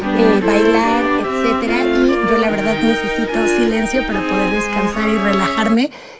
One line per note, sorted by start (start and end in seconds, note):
0.00 0.41 G3
0.00 0.42 B3
0.00 0.41 D4
0.00 0.41 G4
0.41 0.83 A3
0.41 0.83 E4
0.41 0.82 A4
0.41 0.82 C5
0.83 1.24 B3
0.83 1.24 D4
0.83 1.65 G4
0.83 1.23 D5
1.23 1.65 C4
1.23 2.07 C4
1.23 1.64 E5
1.66 2.06 A3
1.66 2.26 F4
1.66 2.07 F5
2.06 2.47 A#3
2.06 2.49 A#3
2.06 2.46 D5
2.26 4.11 A#4
2.46 2.89 D#3
2.46 3.31 D#4
2.46 3.27 G5
2.89 3.30 D#4
3.27 3.69 D4
3.27 3.72 F4
3.27 3.68 G#5
3.69 4.10 D#4
3.69 4.55 D#4
3.69 4.12 G5
4.11 4.54 C4
4.11 4.52 G#4
4.11 4.94 G#5
4.54 4.94 G#3
4.54 5.75 G#4
4.54 4.93 C5
4.93 5.75 C#4
4.93 5.75 C#5
4.93 5.75 E5